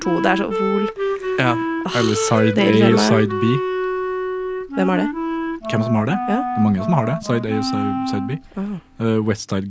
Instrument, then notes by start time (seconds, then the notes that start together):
clarinet
0.00 E4
0.47 A4
0.96 G4
1.19 F#4
1.40 E4
1.88 F#4
2.12 A4
2.32 B4
2.56 E4
2.79 A4
3.07 G4
3.26 F#4
4.68 C#4
4.89 D4
5.12 E4
5.60 A3
6.06 B3
6.74 A3
7.21 G#3
7.47 C4